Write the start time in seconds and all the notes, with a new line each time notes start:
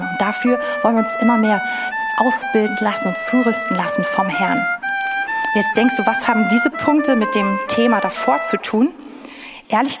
0.00 F#5
0.45 D5
0.96 E5
1.43 F#5
1.91 A5
2.41 G5
2.63 F#5
2.88 E5
3.83 D5
4.32 F5
4.81 G5
5.27 A5
5.75 G5
6.24 F5
6.73 E5
6.97 D5
7.20 C5
7.67 D5
8.15 E5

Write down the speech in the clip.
Und dafür wollen wir uns immer mehr ausbilden lassen und zurüsten lassen vom Herrn. Jetzt denkst du, was haben diese Punkte mit dem Thema davor zu tun? Ehrlich